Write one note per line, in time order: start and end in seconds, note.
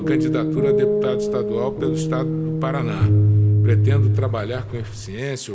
0.00 0.55 D#3
0.55 1.75 G#3
1.77 2.97 D#3
2.99 4.19 G#2